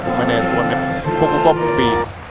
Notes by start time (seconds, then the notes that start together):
0.00 F3 C4 A4 F5
1.01 A3 F4 C5 A5
1.55 A#3 D5 A#5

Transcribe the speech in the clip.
kun menee tuonne pukukoppiin.